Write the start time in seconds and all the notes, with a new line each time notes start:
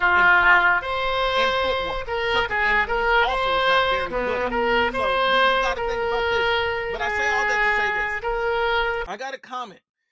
0.00 F4
0.81 C5
2.07 A#4
2.49 G#4
2.87 A#4
3.27 C5
4.09 B3
4.50 A#4
4.93 C5
5.76 A#4
6.99 G#4
8.22 A#4